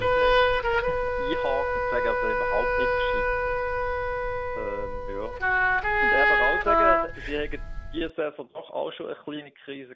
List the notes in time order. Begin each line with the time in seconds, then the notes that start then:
0.00 B4
0.63 A#4
0.82 B4
5.40 F#4
5.83 G#4
6.65 E4